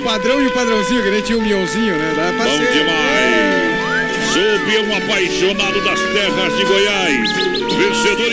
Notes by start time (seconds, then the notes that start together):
0.00 B4
1.38 A4
5.52 C#5
6.24 B4
6.92 G#4
7.60 A#4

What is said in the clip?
padrão e o padrãozinho, que nem tinha o mionzinho, né? Dá pra Bom ser. demais. Sou peão apaixonado das terras de Goiás. Vencedor